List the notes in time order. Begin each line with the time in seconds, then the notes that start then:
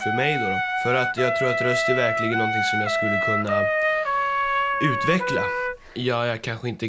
0.00 F#5
1.16 E5
2.31 F#5
2.86 E5
3.47 D#5
4.05 C#5
5.19 B4